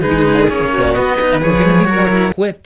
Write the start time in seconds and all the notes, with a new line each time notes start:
0.00 G#3 D#4 G#4 B4
0.48 A#3 C#4 C#5
0.72 F#4
0.93 B3 D#5
1.16 D#4 B4
1.41 F3 G#4 C#5
1.85 F#3 F#4 A#4
2.09 E4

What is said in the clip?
be more fulfilled and we're going to be more equipped